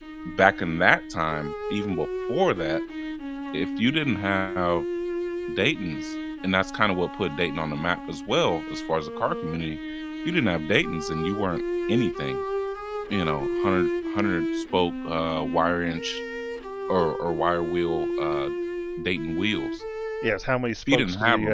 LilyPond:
\new Staff \with { instrumentName = "viola" } { \time 4/4 \tempo 4 = 94 dis'2 gis'4 fis'4 | e'8 dis'8 cis'4 dis'4 f'4~ | f'4 dis'4 cis'2~ | cis'4 dis'4 ais4 dis'4~ |
dis'4 g'4 f'4 g'4 | gis'8 g'8 f'4 e'4 c'4~ | c'4 ais'4 g'4 f'4~ | f'2 e'4 a'4 | }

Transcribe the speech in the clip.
back in that time, even before that, if you didn't have Dayton's, and that's kind of what put Dayton on the map as well, as far as the car community. If you didn't have Dayton's, and you weren't anything. You know, 100, 100 spoke uh, wire inch or or wire wheel uh, Dayton wheels. Yes, how many spokes do have you them.